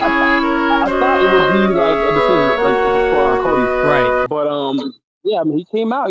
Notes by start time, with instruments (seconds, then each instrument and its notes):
0.00 bassoon C#4, clarinet E4, oboe G#4, flute C#5
0.42 oboe A#4
0.86 clarinet F#4, oboe C5, flute D#5
1.69 clarinet G#4, oboe C#5, flute E5
2.14 bassoon B3
2.56 bassoon A#3, clarinet F#4, flute F#5
3.42 bassoon B3, oboe B4, flute D#5